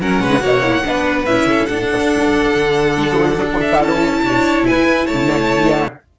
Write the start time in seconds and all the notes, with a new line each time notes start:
0.00 F#3 C#4 A#4 F#5
0.21 G#3 B4
0.40 A#3 F#4 C#5
0.62 E4
0.83 B3 D4 B4
1.25 C#4 E4 E5
1.48 A4
1.65 D4 F#5
2.54 D3
3.39 D4
3.60 E5
3.77 C#4 E4 A5
4.22 D4 C#5
4.63 E4 B4 G#5
5.06 A3 C#5 A5